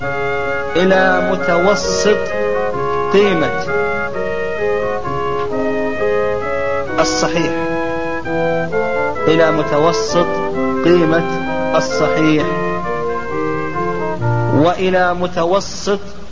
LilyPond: <<
  \new Staff \with { instrumentName = "trumpet" } { \time 4/4 \tempo 4 = 131 f''4. fis''8 gis''8 fis''8 f''4 | dis''2 cis''4 fis''4 | f''4 dis''2 cis''4 | dis''2 e''4 fis''4 |
gis''2 g''4 f''4 | e''4 c''4 d''4 e''8 c''8 | g''2 f''4 dis''4 | d''8 c''2~ c''8 ais'4 | }
  \new Staff \with { instrumentName = "horn" } { \time 4/4 cis''2 dis''4 cis''4~ | cis''4 c''4 gis'4 cis''4~ | cis''2 c''4 gis'4~ | gis'4 c''4 cis''4 b'4~ |
b'2 e''4 c''4 | b'4 a'4 g'2~ | g'4 c''2 a'4 | ais'2 a'4 f'4 | }
  \new Staff \with { instrumentName = "trombone" } { \time 4/4 gis'1 | ais'4 gis'8 fis'8 f'4 fis'4 | gis'4 ais'4 gis'8 fis'8 f'4 | dis'4 gis'2 fis'4 |
e'2 b4 a8 d'8 | e'2 d'4 c'4~ | c'4 dis'4 c'4 f'4~ | f'4 g'4 f'8 dis'8 d'4 | }
  \new Staff \with { instrumentName = "tuba" } { \time 4/4 cis4 cis'4 c'4 cis'4 | fis4 gis4 cis4 ais4 | gis4 fis4 gis4 cis4 | c'4 gis4 cis'4 dis'4 |
e'2 e4 a4 | gis4 a4 b4 c'4~ | c'2 a4 f4 | ais4 dis4 f4 ais,4 | }
>>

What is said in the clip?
إلى متوسط قيمة الصحيح. إلى متوسط قيمة الصحيح. وإلى متوسط